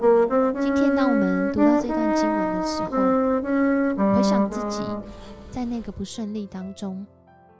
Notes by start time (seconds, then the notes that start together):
0.00 A#3
0.28 C4
0.53 C#4
1.55 D4
1.87 D#4
2.90 C4
3.42 C#4
3.96 G3
4.49 G#3